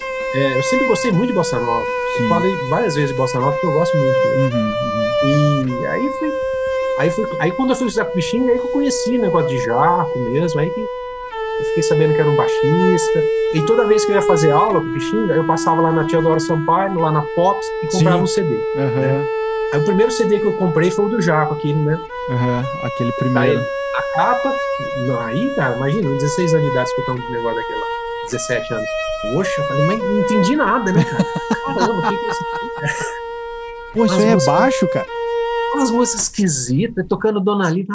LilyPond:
\new Staff \with { instrumentName = "violin" } { \time 4/4 \tempo 4 = 53 c''4 b'2 c''4 | d''4 c''2 b'4~ | b'2 a'2 | gis'4 e'2 a'4~ |
a'2.~ a'8 b'8 | cis''2. b'4 | ais'4 dis''4 cis''8 b'8 ais'4~ | ais'2 c''4 ais'4 | }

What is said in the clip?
É, eu sempre gostei muito de bossa nova. Sim. Eu falei várias vezes de bossa nova porque eu gosto muito. Uhum, uhum. E aí foi, aí foi, aí quando eu fui estudar com bichinho, aí que eu conheci o negócio de jaco mesmo, aí que eu fiquei sabendo que era um baixista. E toda vez que eu ia fazer aula com o Pixinga, eu passava lá na Teodoro Sampaio, lá na Pops, e comprava Sim. um CD. Uhum. Né? Aí o primeiro CD que eu comprei foi o do Jaco, aquele, né? Uhum. Aquele primeiro. na capa, não, aí, cara, imagina, 16 anos de idade escutar um negócio daquele lá. 17 anos. Poxa, eu falei, mas não entendi nada, né, cara? Caramba, o que, que é isso aqui? Pô, isso aí é baixo, cara? Umas músicas esquisitas, tocando Dona Lívia.